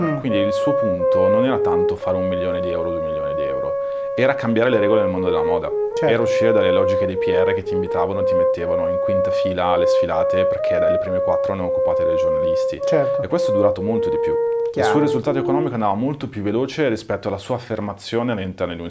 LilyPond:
\new Staff \with { instrumentName = "horn" } { \time 4/4 \tempo 4 = 122 dis''8 cis''4. c''4 gis'4 | cis''1~ | cis''4. c''4 ais'4 gis'8 | ais'8 c''2 ais'4 gis'8 |
ais'8 c''4 cis''2 c''8~ | c''8 cis''4 dis''4 cis''4 c''8~ | c''2 cis''4 c''4 | ais'2 a'4 f'4 | }